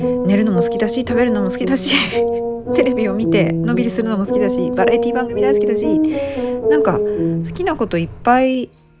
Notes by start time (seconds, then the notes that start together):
0.00 B3
0.53 A#3
1.08 B3
1.60 F#3
2.11 A#3
2.66 B3
3.22 E3
3.71 F#3
4.27 B3
4.78 A#3
5.34 G#3
5.83 D#4
6.12 C#4
6.35 B3
6.62 A3
6.89 G#3
7.15 E3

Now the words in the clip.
寝るのも好きだし食べるのも好きだしテレビを見てのんびりするのも好きだしバラエティ番組大好きだしなんか好きなこといっぱい